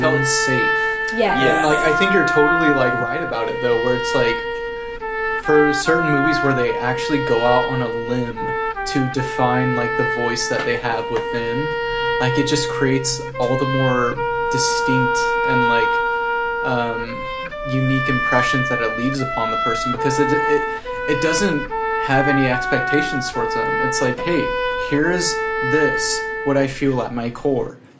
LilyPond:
\new Staff \with { instrumentName = "oboe" } { \time 4/4 \tempo 4 = 72 a'4. g'8 f'2 | ais'2 a'8 g'8 f'4 | ais'2 a'8 g'8 a'4~ | a'4 ais'2. |
c''4 ais'2.~ | ais'8 c''8 d''2 e''4 | a'4 b'4 a'8 g'8 fis'4 | a'4 b'4 a'2 | }